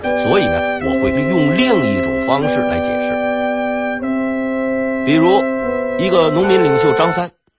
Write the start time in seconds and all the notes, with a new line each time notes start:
0.00 B3 G4 D5 G5
0.81 C4 C5 E5
2.40 B3 D5 G5
4.00 C4 C5 E5
5.62 B3
6.40 A3 A4 F#5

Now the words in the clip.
所以呢，我会用另一种方式来解释，比如。一个农民领袖张三